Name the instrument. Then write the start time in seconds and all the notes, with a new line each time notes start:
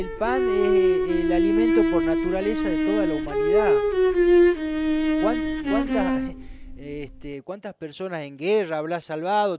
viola
0.00 A4
0.24 F#4
1.08 E4
2.39 D#4
3.29 G#4
3.92 F#4
4.13 F4
4.55 D#4
5.64 C#4
5.87 C4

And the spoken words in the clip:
el pan es eh, el alimento por naturaleza de toda la humanidad. ¿Cuán- Sí, sí, sí. ¿Cuántas, este, ¿Cuántas personas en guerra habrá salvado?